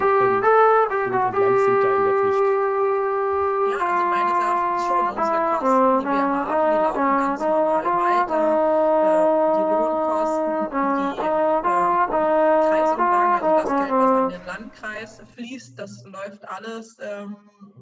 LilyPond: \new Staff \with { instrumentName = "trombone" } { \time 4/4 \tempo 4 = 134 g'4 a'4 g'8 fis'8 g'4~ | g'1~ | g'8 f'2. e'8~ | e'8 c'4 cis'4 dis'4 cis'8~ |
cis'8 dis'4 f'4 dis'4.~ | dis'1 | cis'4 dis'4 f'4 dis'4~ | dis'4 f'4 dis'8 cis'8 c'4 | }